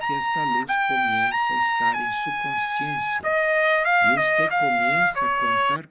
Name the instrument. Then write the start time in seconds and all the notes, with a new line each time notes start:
trumpet
0.00 A#5
0.68 G5
1.31 A#5
1.93 G#5
3.23 D#5
3.84 F5
4.17 D#5
4.50 F5
5.14 C#5